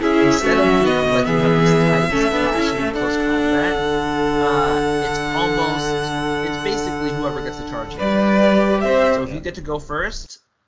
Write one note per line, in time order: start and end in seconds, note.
0.00 0.41 C#4
0.00 0.42 E4
0.00 0.43 G#4
0.00 0.86 E5
0.41 0.62 A3
0.41 0.84 C#4
0.41 1.26 F#4
0.63 0.83 F#3
0.83 1.04 B3
0.83 2.11 B3
0.83 1.25 D#5
1.05 1.26 B2
1.25 2.10 E3
1.25 2.09 G#4
1.25 2.93 E5
2.09 2.31 A3
2.09 2.32 C#4
2.09 7.96 A4
2.31 2.52 B3
2.31 2.53 D4
2.53 2.76 C#4
2.53 2.74 E4
2.75 2.94 A3
2.75 2.94 C#4
2.94 3.78 D4
2.94 8.38 D4
2.94 7.98 F#5
3.78 7.98 D3
7.97 8.84 G3
7.97 8.80 B4
7.97 8.80 D5
8.38 9.22 G4
8.80 9.26 C4
8.80 9.26 C5
8.80 9.22 E5